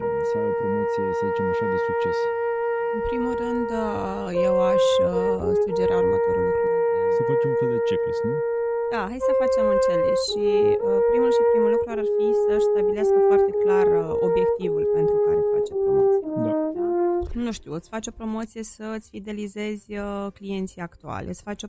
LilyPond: \new Staff \with { instrumentName = "horn" } { \time 4/4 \tempo 4 = 111 ais'1~ | ais'1 | c''4. ais'8 gis'8 ais'4.~ | ais'1~ |
ais'4 c''2 gis'4 | ais'2 gis'2 | g'4 gis'4 ais'4 gis'4~ | gis'4 g'4 dis'4 f'4 | }